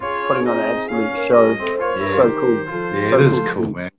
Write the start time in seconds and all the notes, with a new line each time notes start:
0.00 C#4 F4 G#4 C#5
0.45 C4 D#4 D#5
0.88 C#4 F5
1.11 A#3 C#5
1.32 G3 A#4 D#5
1.57 A3 C4 C5
1.79 A#3 F4 C#5
1.99 G3 E4 A#4
2.11 F4
2.21 D#3 G4 C5
2.67 F3 F4 A4
2.93 G4
3.13 A4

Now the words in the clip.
putting on an absolute show. Yeah, so cool. Yeah, so it is cool, cool man.